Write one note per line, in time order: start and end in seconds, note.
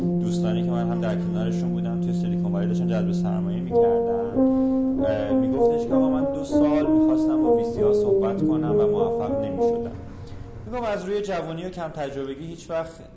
0.00 3.70 F3
3.70 4.32 A#3
4.34 4.96 C4
4.98 5.28 C#4
5.28 5.57 C4
5.57 5.88 A#3
5.90 6.19 C4
6.19 6.50 C#4
6.51 6.82 D4
6.83 7.44 D#4
7.44 7.75 A#3
7.76 8.06 G#3
8.06 8.37 G3
8.37 8.67 D#3
8.67 8.97 G#3
8.97 9.28 A#3
9.28 9.57 C#4
9.57 9.88 A#3